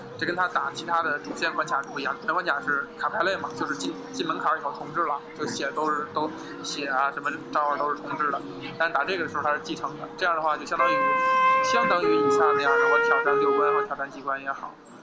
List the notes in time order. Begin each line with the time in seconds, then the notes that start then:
0.00 A#4
10.78 C5
12.02 G#4
12.65 A#4
13.26 G#4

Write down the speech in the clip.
这跟他打其他的主线关卡是不一样。主线关卡是卡牌类嘛，就是进进门槛以后重置了，就血都是都血啊什么招啊都是重置的，但打这个时候它是继承的，这样的话就相当于相当于以下那样的，我挑战六关或挑战几关也好。